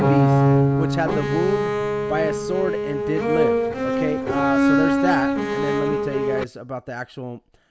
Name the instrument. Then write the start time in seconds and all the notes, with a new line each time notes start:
double bass
0.00 C#3
1.09 G#3
3.20 A#3
3.73 C4
4.29 C#4
5.36 G#3